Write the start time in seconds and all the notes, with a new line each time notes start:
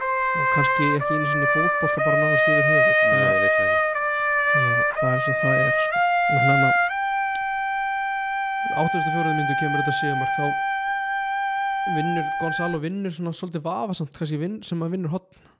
0.00 C5
1.00 D5
1.97 D#5
3.93 D5
4.95 D#5
5.91 F5
6.89 G5